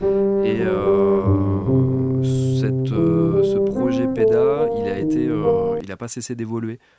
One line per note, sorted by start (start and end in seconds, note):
0.00 0.58 G3
0.58 0.79 F#3
0.84 1.23 G3
1.23 1.65 G2
1.66 2.91 C3
2.95 3.32 E3
3.32 3.73 G3
3.75 4.16 C4
4.16 4.57 A3
4.57 4.98 A#3
4.98 5.40 D#3
5.42 5.80 A#3